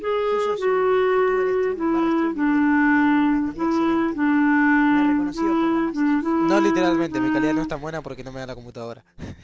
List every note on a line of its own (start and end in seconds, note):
0.00 0.58 G#4
0.58 1.75 F#4
1.75 2.34 E4
2.34 3.52 D4
3.55 4.14 E4
4.14 5.32 D4
5.33 5.92 E4
5.92 6.21 D4
6.21 7.08 E4
7.08 7.67 D#4